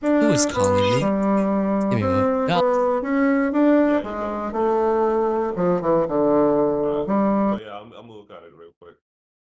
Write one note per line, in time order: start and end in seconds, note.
0.02 0.52 D4
0.53 1.00 B3
1.00 2.00 G3
2.00 2.50 C4
2.53 3.01 B3
3.01 3.52 C#4
3.52 4.02 D4
4.03 4.52 G#3
4.52 5.53 A3
5.56 5.81 F3
5.81 6.06 E3
6.08 7.06 D3
7.06 7.56 G3